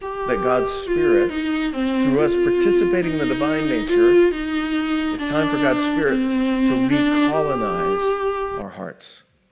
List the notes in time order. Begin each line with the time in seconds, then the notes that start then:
0.01 G4
0.86 F4
1.29 D#4
1.72 C4
2.18 F4
3.02 D#4
3.88 F4
4.31 D#4
5.18 D4
6.07 C4
6.90 D4
7.32 G4